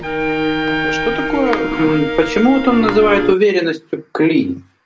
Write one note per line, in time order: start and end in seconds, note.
0.00 1.33 D#3
0.00 2.69 D#4
0.00 3.02 A#4
0.00 1.32 G5
1.32 2.68 A#3
1.32 3.32 F5
2.68 3.34 A#2
2.68 3.34 D4
3.02 3.34 G#4